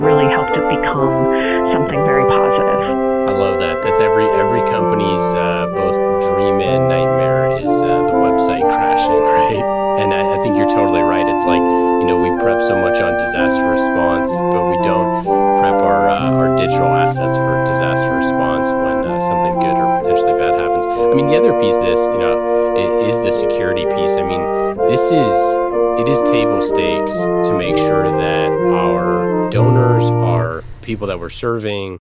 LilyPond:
<<
  \new Staff \with { instrumentName = "flute" } { \time 4/4 \tempo 4 = 63 f''4 e''4 d''4 e''4~ | e''4 d''2 e''4 | f''4 g''8 a''8 ais''4 a''4~ | a''4 g''2 a''4 |
g''8 f''8 e''8 f''8 g''2 | a''8 g''8 f''4 d''2~ | d''4. dis''8 f''4 d''4 | dis''4 d''8 c''4. ais'4 | }
  \new Staff \with { instrumentName = "horn" } { \time 4/4 a'4 g'8 a'8 b'4 c''4~ | c''2 b'4 c''4 | a'4 ais'8 c''8 d''2 | a'4 d''4 c''2 |
b'4 g'4 c''2~ | c''2 ais'2~ | ais'2 c''4 ais'4~ | ais'8 a'8 ais'4. a'8 f'4 | }
  \new Staff \with { instrumentName = "saxophone" } { \time 4/4 c'8 d'8 e'8 f'8 g'2 | a'2 g'2 | f'8 e'8 d'4 g'4 f'4~ | f'2 e'4 f'8 e'8 |
d'4 c'8 d'8 e'2 | f'8 e'8 f'2.~ | f'4 g'4 f'2 | dis'8 f'8 g'4 f'8. dis'16 d'4 | }
  \new Staff \with { instrumentName = "tuba" } { \time 4/4 a8 b8 c'4 g4 c'8 b8 | a8 g8 f4 g4 c4 | d'8 c'8 ais8 a8 g4 d'4 | c'4 ais4 c'4 f4 |
g4 c2 c'4 | f4 a4 ais2~ | ais8 gis8 g4 a4 ais8 d'8 | g8 f8 dis4 f4 ais,4 | }
>>